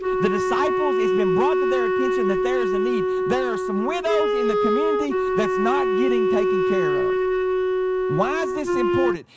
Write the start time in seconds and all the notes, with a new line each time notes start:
0.00 F#4
4.04 G#4
5.08 F#4
8.64 F4